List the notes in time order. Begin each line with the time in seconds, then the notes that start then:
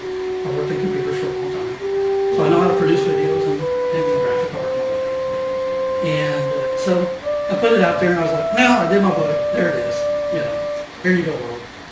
0.00 F#4
1.79 G4
3.58 B4
4.53 C5
7.23 D5
8.17 E5
9.09 D5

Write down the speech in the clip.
I worked in computers for a long time. So I know how to produce videos and, and graphic art and all that. And uh, so I put it out there and I was like, well, I did my book, there it is, you know, here you go, world,